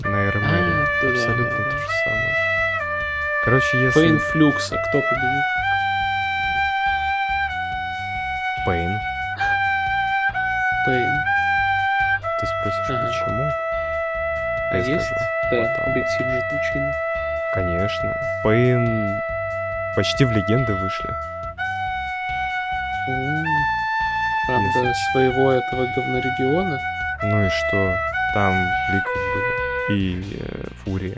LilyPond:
\new Staff \with { instrumentName = "trumpet" } { \time 4/4 \tempo 4 = 64 d''2 e''4 d''4~ | d''4 e''8 fis''8 g''2 | fis''2 g''4 fis''4 | g''4 e''2.~ |
e''1~ | e''2. fis''4~ | fis''4 a''4. g''8 fis''4~ | fis''4 e''4 fis''4 b'4 | }